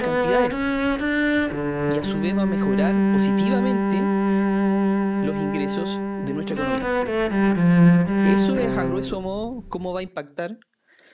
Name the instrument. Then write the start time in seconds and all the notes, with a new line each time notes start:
cello
0.00 B3
0.51 C#4
0.99 D4
1.52 D3
2.02 G3
6.56 C4
6.80 B3
7.06 A3
7.30 G3
7.55 F3
8.06 G3
8.58 C3